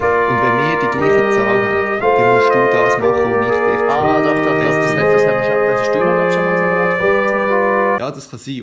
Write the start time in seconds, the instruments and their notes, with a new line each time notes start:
0.00 tuba A#3, trombone F4, horn A#4, trumpet D5
0.99 tuba G3, trombone G4, trumpet D#5
2.00 tuba A3, trombone F4, horn C5, trumpet F5
2.50 trumpet D#5
2.98 tuba A#3, trombone G4, horn A#4, trumpet D5
3.49 trombone G#4
3.99 tuba D#3, trombone G4, trumpet D#5
4.97 tuba G#3, trombone G#4, horn C5
5.99 tuba F3, trumpet D5
6.98 tuba G3, trombone G4, horn B4
7.49 trombone F4